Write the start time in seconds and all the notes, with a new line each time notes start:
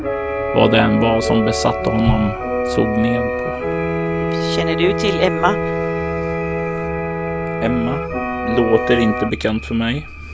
0.00 C#4 G#4 C#5 E5
0.58 B3
1.19 A3 F#4
1.79 F#3
2.39 B3 B4 D#5
3.59 E3 G#4 E5
8.09 B3 F#4 D#5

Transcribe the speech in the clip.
vad det än var som besatte honom såg ned på. Känner du till Emma? Emma låter inte bekant för mig.